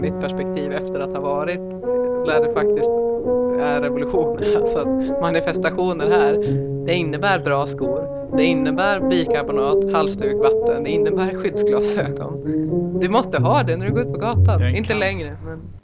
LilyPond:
\new Staff \with { instrumentName = "tuba" } { \time 4/4 \tempo 4 = 130 fis1 | b4 ais8 gis8 ais4 b4~ | b4 ais8 gis8 ais8 c'8 cis'4 | fis4 gis4 cis2~ |
cis4 cis'4 c'4 cis'8 c'8 | ais8 gis8 g4 gis8 a8 ais8 gis8 | fis4 gis4 cis4 dis8 f8 | fis4 b,4 cis4 fis,4 | }